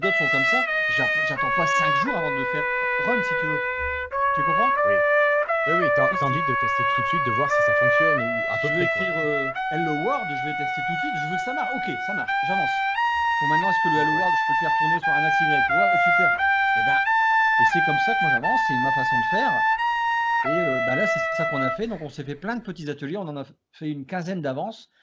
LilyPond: \new Staff \with { instrumentName = "trumpet" } { \time 4/4 \tempo 4 = 88 e''4 dis''4 cis''4 b'4~ | b'2 cis''4 d''4 | e''8 d''8 cis''2 d''4 | e''2 fis''2~ |
fis''2 g''4 ais''4 | a''2 g''4 f''4 | g''4 a''4 g''4 a''4~ | a''4 ais''4 e''2 | }